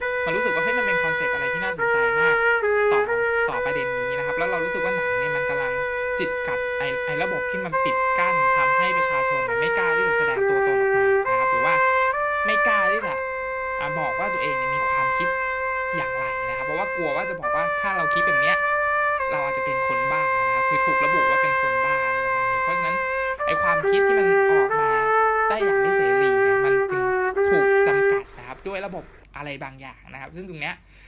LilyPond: \new Staff \with { instrumentName = "trumpet" } { \time 4/4 \tempo 4 = 68 b'2 ais'4 gis'8 ais'8 | b'1~ | b'8. c''2 ais'4 g'16~ | g'8. c''4 d''4 c''4~ c''16~ |
c''2.~ c''8. d''16~ | d''4.~ d''16 c''2~ c''16~ | c''2~ c''8 d''8 g'4 | a'4 g'4. fis'8 g'4 | }